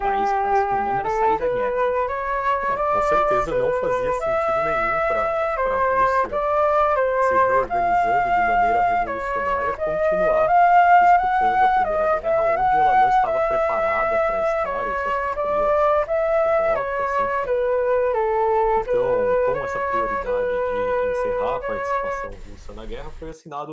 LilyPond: \new Staff \with { instrumentName = "flute" } { \time 4/4 \tempo 4 = 86 g'4. a'8 b'4 cis''4 | d''4 b'4 e''2 | c''4 d''4 c''4 f''4~ | f''4 cis''4 dis''4 f''4 |
fis''4 dis''8 e''8 fis''4 e''4~ | e''4 cis''4 d''4 e''4 | cis''4 b'4 a'4 b'4 | cis''4 b'2 cis''4 | }